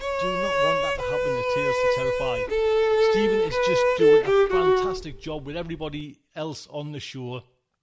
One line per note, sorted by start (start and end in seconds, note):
0.00 0.98 C#5
0.98 2.48 B4
2.49 3.49 A4
3.50 3.99 B4
3.99 4.24 A4
4.26 4.50 G4
4.50 5.00 F#4